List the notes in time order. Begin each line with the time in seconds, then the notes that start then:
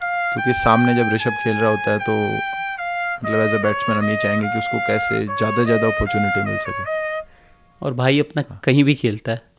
0.00 F5
0.37 G5
1.18 G#5
1.99 G5
2.77 F5
3.23 D#5
3.63 C#5
4.00 D#5
4.41 F5
5.27 C#5
5.65 D#5
6.06 F5
6.45 D#5
6.65 C#5
6.85 D#5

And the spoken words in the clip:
क्योंकि सामने जब ऋषभ खेल रहा होता है तो मतलब एज अ बैट्समैन हम ये चाहेंगे कि उसको कैसे ज़्यादा ज़्यादा अपॉर्चुनिटी मिल सके। और भाई अपना कहीं भी खेलता है